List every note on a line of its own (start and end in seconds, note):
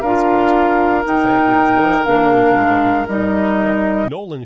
0.00 1.04 D4
0.00 1.03 F4
0.00 4.07 A#4
0.00 1.03 F5
1.03 2.04 D#4
1.03 2.05 D#4
1.03 2.04 G5
2.04 2.54 A#3
2.04 3.06 D4
2.04 3.06 F5
2.54 3.05 G#3
3.07 4.08 G3
3.07 4.08 D#4
3.07 4.08 D#5